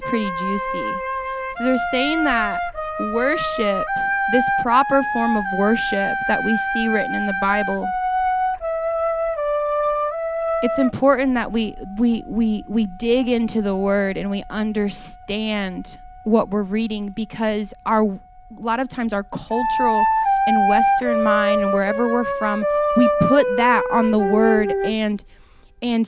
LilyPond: \new Staff \with { instrumentName = "flute" } { \time 4/4 \tempo 4 = 77 c''2 f''4. dis''8~ | dis''4 g''4 gis''4 g''4~ | g''2 fis''4 e''4 | d''4 e''4 fis''2~ |
fis''1~ | fis''1~ | fis''4 a''4 g''4 d''4 | cis''4 d''4 b'4 g'4 | }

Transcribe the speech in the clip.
pretty juicy. So they're saying that worship this proper form of worship that we see written in the Bible, it's important that we we we we dig into the word and we understand what we're reading because our a lot of times our cultural and western mind and wherever we're from we put that on the word and and